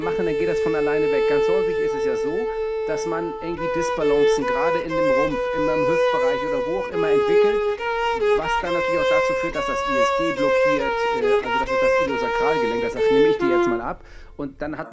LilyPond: \new Staff \with { instrumentName = "violin" } { \time 4/4 \tempo 4 = 139 a'1~ | a'1~ | a'16 b'4 a'4 b'4 c''8.~ | c''16 b'2.~ b'8. |
gis'2 ais'4 gis'8 ais'8 | c''2 cis''2 | c''4 ais'4 gis'8 ais'8 c''4 | ais'2 a'4 f'4 | }